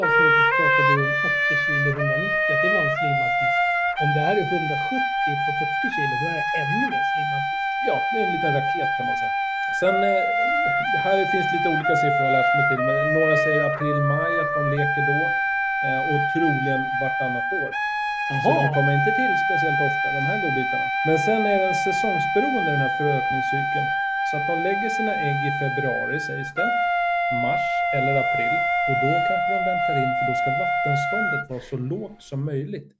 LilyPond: \new Staff \with { instrumentName = "trumpet" } { \time 4/4 \tempo 4 = 61 ais'8 c''8 d''4 dis''4 f''4 | g''2 gis''4 g''4~ | g''2 f''4 g''4 | f''4 dis''4 d''4 g''4~ |
g''2 gis''4 g''4~ | g''1~ | g''2. f''4~ | f''1 | }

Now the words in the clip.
avsnittet pratade du om 80 kilo 190, att det var en slimmad fisk. Om det här är 170 på 40 kilo, då är det ännu mer slimmad fisk. Ja, det är en liten raket kan man säga. Sen, eh, här finns lite olika siffror jag lärt mig till, men några säger april-maj att de leker då. eh, Och troligen vartannat år. Så de kommer inte till speciellt ofta, de här godbitarna. Men sen är den säsongsberoende den här förökningscykeln. Så att de lägger sina ägg i februari sägs det. Mars eller april. Och då kanske de väntar in för då ska vattenståndet vara så lågt som möjligt